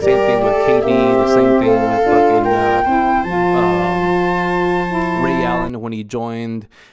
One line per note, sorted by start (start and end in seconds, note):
0.00 0.42 G3
0.00 0.82 G4
0.00 0.42 A#4
0.00 0.81 D5
0.42 0.82 A3
0.42 0.81 A4
0.81 1.22 A#3
0.81 2.02 C4
0.81 1.62 G4
0.81 1.62 E5
1.22 1.62 C4
1.62 2.04 A3
1.62 2.43 A4
1.62 2.44 F5
2.02 2.45 D4
2.02 2.83 F4
2.44 2.85 A#3
2.44 2.84 A#4
2.44 3.23 G5
2.84 3.23 C4
2.84 3.26 E4
2.84 5.68 C5
3.23 5.67 F3
3.23 4.87 F4
3.23 5.66 A5
4.87 5.68 E4